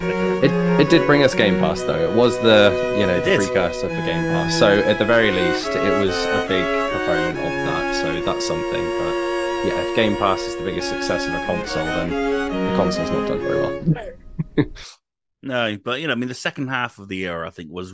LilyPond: <<
  \new Staff \with { instrumentName = "violin" } { \time 4/4 \tempo 4 = 139 cis''1 | dis''1~ | dis''4 gis''2. | fis''4 e''4 fis''4 e''4 |
fis''4 gis''2 ais''4~ | ais''1~ | ais''4 gis''2 fis''4 | f''8 fis''8 dis''2 cis''4 | }
  \new Staff \with { instrumentName = "violin" } { \time 4/4 ais'4 gis'8 ais'8 b'4 ais'4 | b'1~ | b'1 | c''4 cis''4 dis''4 cis''4~ |
cis''8 c''8 cis''2.~ | cis''1~ | cis''2~ cis''8. c''16 cis''8 dis''8 | gis'4 ais'4 gis'2 | }
  \new Staff \with { instrumentName = "viola" } { \time 4/4 fis'4 gis'4 fis'8 f'8 fis'4~ | fis'1~ | fis'4 e'2. | fis'4 gis'4 a'4 gis'4 |
fis'4 f'2.~ | f'1~ | f'2. dis'4 | cis'4. c'16 ais16 c'4 f'4 | }
  \new Staff \with { instrumentName = "cello" } { \time 4/4 fis4 f4 cis4 fis4 | b,1~ | b,4 e2 e'4 | dis'4 cis'4 c'4 cis'4 |
dis'4 cis4 cis'4 ais4~ | ais1~ | ais4 cis'4. gis8 ais8 c'8 | cis'4 fis4 gis4 cis4 | }
>>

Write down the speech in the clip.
Thank you very much. It it did bring us Game Pass though. It was the you know It the did. precursor for Game Pass. So at the very least, it was a big proponent of that. So that's something. But yeah, if Game Pass is the biggest success of a console, then the console's not done very well. No, but you know, I mean, the second half of the year, I think, was